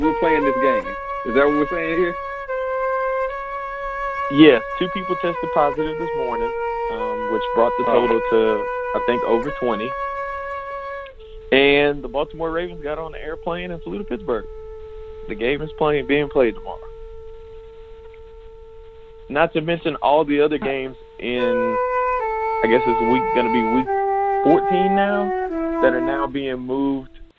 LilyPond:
\new Staff \with { instrumentName = "flute" } { \time 4/4 \tempo 4 = 73 ais'8 c''8 cis''2 c''4 | cis''2~ cis''8 b'8 ais'4~ | ais'8 b'2. cis''8~ | cis''4. a'2~ a'8~ |
a'1~ | a'1~ | a'2 b'4 a'4~ | a'4 g'4. fis'8 e'4 | }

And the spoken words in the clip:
We're playing this game. Is that what we're saying here? Yes, two people tested positive this morning um, which brought the Oh. total to I think over twenty. And the Baltimore Ravens got on the airplane and flew to Pittsburgh. The game is playing being played tomorrow. Not to mention all the other games in I guess it's week gonna be week fourteen now that are now being moved